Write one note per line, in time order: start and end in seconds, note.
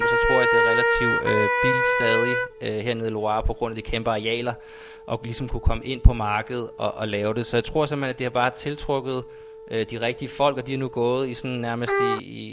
0.00 1.24 A#4
1.25 2.48 B4
2.48 11.86 A4
11.87 12.18 G4